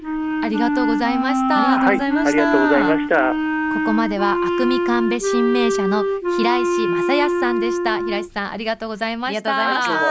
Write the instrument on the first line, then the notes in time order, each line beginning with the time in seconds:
clarinet
0.00 D#4
0.51 D4
1.01 C4
2.06 D4
3.11 D#4
4.15 F4
5.20 G4
6.21 F4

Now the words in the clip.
ありがとうございました。ありがとうございました。はい、ありがとうございました。ここまでは、あくみ神戸新名社の平石正康さんでした。平石さん、ありがとうございました。